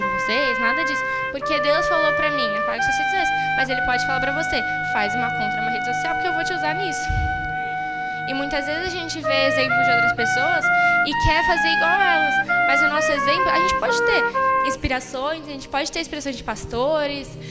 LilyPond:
\new Staff \with { instrumentName = "trumpet" } { \time 4/4 \tempo 4 = 130 c''2. d''4~ | d''2 g''2 | fis''1~ | fis''1~ |
fis''1 | dis''4 f''4 fis''4 f''4 | ais''4 gis''4 g''4 f''4 | dis''8 cis''8 c''4 ais'4 c''4 | }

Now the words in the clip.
de vocês, nada disso. Porque Deus falou para mim, apaga suas redes sociais. Mas Ele pode falar para você, faz uma conta numa rede social porque eu vou te usar nisso. E muitas vezes a gente vê exemplos de outras pessoas e quer fazer igual a elas. Mas o nosso exemplo, a gente pode ter inspirações, a gente pode ter inspirações de pastores,